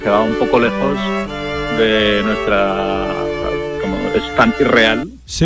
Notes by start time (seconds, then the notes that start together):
0.00 D4 F#4 A4 D5
0.62 G3 G4 B4
0.94 C#5 E5
1.25 D3 A4 D5 F5
1.88 A3 C#5 E5
2.21 G4
2.52 D3 F4 A4 D5
3.79 D4 F5
4.42 D4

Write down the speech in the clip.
quedaba un poco lejos de nuestra, o sea, como es tan irreal Sí.